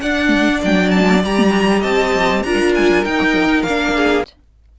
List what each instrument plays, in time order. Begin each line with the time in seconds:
0.00 cello D4, viola D4, violin D5 F#5
0.63 cello F#3, violin G5
0.90 violin A5
1.23 cello G3, viola G4, violin A#5
1.80 cello C4, violin D#5 A5
2.42 cello D4, viola F4, violin A#4 A#5
2.74 violin G#5
3.04 cello D#4, viola D#4, violin G5
3.62 cello A#3, viola D4, violin F5
3.95 violin G#4